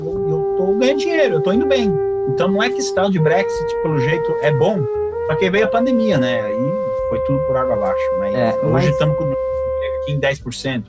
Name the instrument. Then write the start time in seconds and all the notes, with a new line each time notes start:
horn
0.00 G4
3.16 A#4
4.73 G#4
5.11 A#4
5.54 C5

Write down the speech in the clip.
eu, eu tô ganhando dinheiro, eu tô indo bem. Então não é que esse tal de Brexit, pelo jeito, é bom, só que veio a pandemia, né? Aí foi tudo por água abaixo. Mas é, hoje estamos com aqui em 10%,